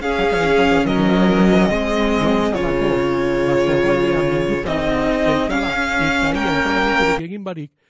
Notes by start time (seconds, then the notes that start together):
0.00 C#4 G#4 F5
0.85 F#3 A#4 D#5
1.69 G#3 C4 G#4
2.52 C#3 F4 C#5
4.66 C4 D#4 D#5
5.49 C#4 F5
6.34 A#3 A#4 G5